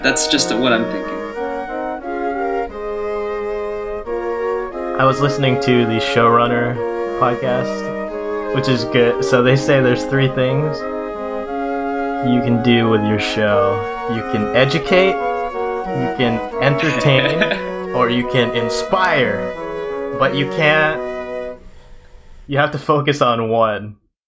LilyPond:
<<
  \new Staff \with { instrumentName = "flute" } { \time 4/4 \tempo 4 = 89 fis''4 cis''4 fis''4 f''4 | dis''2 cis''4 dis''4 | f''2 cis''4 dis''4 | cis''8 c''8 ais'4 gis'4 dis''4~ |
dis''4 f''4. fis''8 gis''8 fis''16 gis''16 | fis''2 f''4 fis''4~ | fis''8 e''8 dis''4 cis''4 dis''4 | e''8 dis''8 cis''2 dis''4 | }
  \new Staff \with { instrumentName = "viola" } { \time 4/4 ais'2. gis'8 ais'8 | c''2 ais'4 gis'4~ | gis'2 ais'2 | gis'4 g'4 dis'4 gis'4~ |
gis'1 | cis''4 dis''4 cis''4. ais'8 | b'8 cis''4 b'4 ais'8 b'4~ | b'2 ais'4 b'4 | }
  \new Staff \with { instrumentName = "horn" } { \time 4/4 dis'2 cis'8 dis'8 f'8 g'8 | gis'2 f'8 fis'8 f'8 dis'8 | cis'4. dis'8 f'4 dis'4~ | dis'4. cis'8 c'4. cis'8 |
dis'8 c'8 cis'2 dis'4 | ais'4 gis'2 fis'8 e'8 | dis'8 cis'8 dis'8 e'8 fis'2 | b4 gis'4 fis'2 | }
  \new Staff \with { instrumentName = "bassoon" } { \time 4/4 dis8 f8 fis8 gis8 ais8 c'8 cis'4 | gis2 ais4 c'4 | cis'4. c'8 ais8 gis8 g4 | gis4 dis4 gis,4 gis8 ais8 |
c'8 gis8 cis'2 c'4 | ais4 c'4 cis'8 b8 ais8 fis8 | gis8 ais8 b4 fis4 b8 ais8 | gis8 fis8 e8 cis8 fis4 b,4 | }
>>